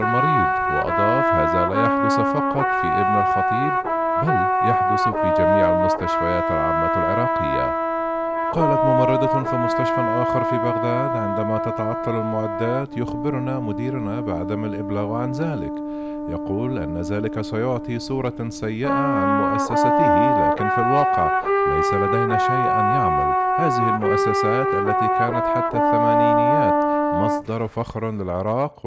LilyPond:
\new Staff \with { instrumentName = "trombone" } { \time 4/4 \tempo 4 = 70 fis'4 e'4 cis'4 fis'4~ | fis'8 e'8 fis'4 dis'4 e'4~ | e'2 dis'4 e'4~ | e'2. d'4~ |
d'1~ | d'2 cis'4 d'4 | fis'4 g'4 fis'2 | g'4 fis'8 e'8 d'2 | }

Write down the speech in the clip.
المريض وأضاف هذا لا يحدث فقط في ابن الخطيب بل يحدث في جميع المستشفيات العامة العراقية. قالت ممرضة في مستشفى آخر في بغداد عندما تتعطل المعدات يخبرنا مديرنا بعدم الإبلاغ عن ذلك. يقول أن ذلك سيعطي صورة سيئة عن مؤسسته لكن في الواقع ليس لدينا شيء أن يعمل. هذه المؤسسات التي كانت حتى الثمانينيات مصدر فخر للعراق